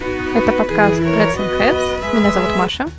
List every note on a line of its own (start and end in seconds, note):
0.00 0.69 B3
0.00 0.67 D#4
0.00 0.67 F#4
0.00 1.01 B4
0.67 1.34 E3
0.67 1.32 E4
0.67 1.01 G#4
1.03 1.35 A#4
1.03 1.36 C#5
1.32 2.01 B3
1.32 1.99 F#4
1.32 2.69 B4
1.32 2.01 D#5
2.01 2.69 G#3
2.01 2.69 G#4
2.01 2.68 E5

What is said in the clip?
Это подкаст Reds and Heads. Меня зовут Маша.